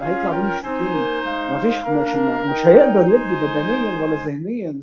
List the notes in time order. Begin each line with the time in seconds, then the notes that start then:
0.00 C#4 F4 G#4 F5
0.30 A#4 G5
0.61 C4 D#4 C5 G#5
0.91 A#3
1.24 G#3 F5
1.83 A#3 D4 A#4
2.46 D#3 D#4 G5
3.06 G#3 C5 G#5